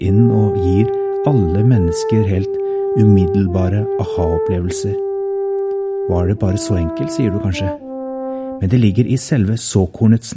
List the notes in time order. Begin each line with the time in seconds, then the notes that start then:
0.00 G4
1.72 A4
2.31 G4
3.44 F4
3.74 G4
4.03 A4
4.65 G4
6.36 E4
7.51 D4
7.78 C4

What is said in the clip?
inn og gir alle mennesker helt umiddelbare aha-opplevelser. Var det bare så enkelt, sier du kanskje? men det ligger i selve såkornets